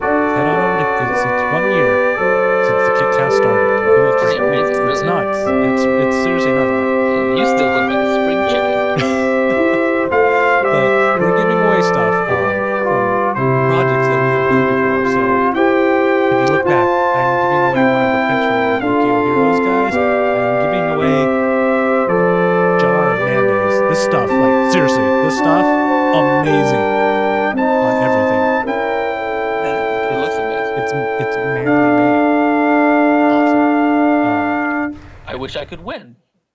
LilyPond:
<<
  \new Staff \with { instrumentName = "trumpet" } { \time 4/4 \tempo 4 = 55 d''1~ | d''4 e''4.~ e''16 f''8 g''8.~ | g''16 e''4 f''8 e''8 d''4.~ d''16~ | d''16 c''2 g''4 a''8.~ |
a''16 g''4 f''2 e''8.~ | e''16 d''2 a''4.~ a''16~ | a''16 g''4 a''4 g''4.~ g''16~ | g''4 f''2. | }
  \new Staff \with { instrumentName = "horn" } { \time 4/4 a'4 b'4 c''4 b'8 c''8 | d''4~ d''16 c''2 d''8.~ | d''16 c''2. b'8.~ | b'16 g'2 c''4.~ c''16~ |
c''8. ais'8 a'4 d''4 c''8.~ | c''4~ c''16 b'4 c''4 d''8 c''16~ | c''16 ais'4 c''4 ais'8 a'4~ a'16~ | a'1 | }
  \new Staff \with { instrumentName = "trombone" } { \time 4/4 fis'4. g'8 a'2 | g'1~ | g'4~ g'16 f'8 g'8 a'4 g'8 f'16~ | f'16 e'4. f'8 g'4 f'8.~ |
f'16 e'4 f'4 g'4.~ g'16~ | g'16 a'4 g'2 fis'8.~ | fis'16 d'4 dis'4 e'4.~ e'16~ | e'4 d'2. | }
  \new Staff \with { instrumentName = "tuba" } { \time 4/4 d'8 cis'8 b4 fis4 g8 a8 | b8 g8 c'2~ c'8. b16~ | b16 c'8 e'8 a8 g8 f4 g8.~ | g16 c4 c'4 e'4 f'8.~ |
f'16 c'4 d'8 c'8 b4 c'8.~ | c'16 f4 g4 c'4 d'8.~ | d'16 g4 c'4 cis'4.~ cis'16~ | cis'4 d'2. | }
>>